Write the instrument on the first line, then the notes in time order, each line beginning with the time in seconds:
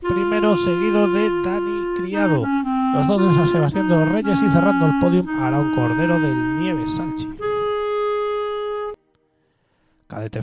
clarinet
0.02 F4
2.11 D#4
2.39 C#4
2.62 C4
3.14 F4
3.71 D#4
4.20 C#4
5.23 D#4
7.38 G#4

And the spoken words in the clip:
primero seguido de Dani Criado. Los dos de San Sebastián de los Reyes y cerrando el podium Arón Cordero del Nieves Salchi. Cadete